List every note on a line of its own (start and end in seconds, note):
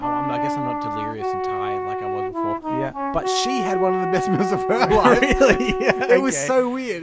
0.00 1.15 D4
1.16 2.31 F#4
2.31 2.59 E4
2.60 2.88 D#4
2.90 3.19 C#4
3.19 6.32 F#4